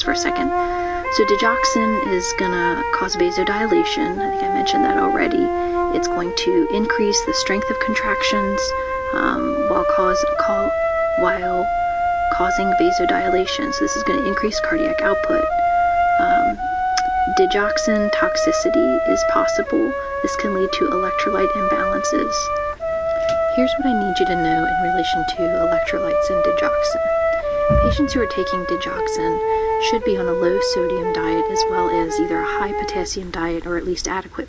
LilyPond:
\new Staff \with { instrumentName = "flute" } { \time 4/4 \tempo 4 = 58 f'4 c''4 ais'4 gis'4 | g'4 f'4 ais'4 c''4~ | c''4 d''4 e''4 f''4~ | f''4 cis''4 dis''4 f''4 |
fis''4 dis''4 e''4 cis''4 | d''2 e''4 fis''4~ | fis''8 e''8 d''4 e''8 d''8 cis''4 | a'4 b'4 a'4 gis'4 | }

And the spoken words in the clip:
for a second. So digoxin is going to cause vasodilation. I think I mentioned that already. It's going to increase the strength of contractions um, while cause call, while causing vasodilation. So this is going to increase cardiac output. Um, digoxin toxicity is possible. This can lead to electrolyte imbalances. Here's what I need you to know in relation to electrolytes and digoxin. Patients who are taking digoxin should be on a low sodium diet as well as either a high potassium diet or at least adequate